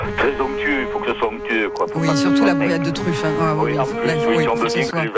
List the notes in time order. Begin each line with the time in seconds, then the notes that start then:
0.03 G#3
1.96 C#4
2.96 G#3
3.92 A#3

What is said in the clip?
très onctueux. Il faut que ce soit onctueux, quoi. Faut Oui, que surtout la brouillade de truffes. hein. Ah, Oui, oui, en plus, là, oui, si on veut que bien que soit- les